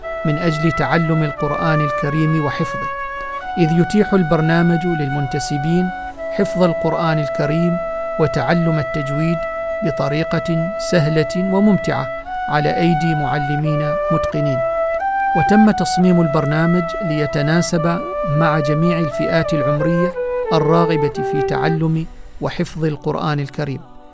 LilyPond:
\new Staff \with { instrumentName = "flute" } { \time 4/4 \tempo 4 = 88 e''2 d''4 cis''4~ | cis''4 fis''2.~ | fis''4 e''2.~ | e''1~ |
e''2 fis''2 | d''4 e''4 g''4 fis''8 e''8~ | e''2 d''2 | e''8 d''8 c''8 b'8 a'4 g'4 | }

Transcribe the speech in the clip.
من أجل تعلم القرآن الكريم وحفظه إذ يتيح البرنامج للمنتسبين حفظ القرآن الكريم وتعلم التجويد بطريقة سهلة وممتعة على أيدي معلمين متقنين. وتم تصميم البرنامج ليتناسب مع جميع الفئات العمرية الراغبة في تعلم وحفظ القرآن الكريم